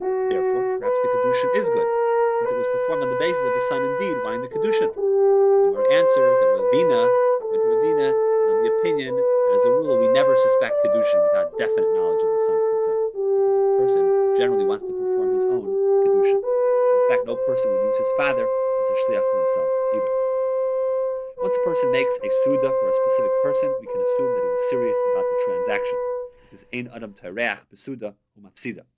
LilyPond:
\new Staff \with { instrumentName = "horn" } { \time 4/4 \tempo 4 = 73 fis'4 b'4 ais'4 b'4~ | b'4. a'8 g'4 c''4 | b'4 a'2 b'4 | c''4 d''4 a'2 |
g'2 fis'4 g'4 | b'4 c''2.~ | c''2 b'4 c''4~ | c''4 b'2. | }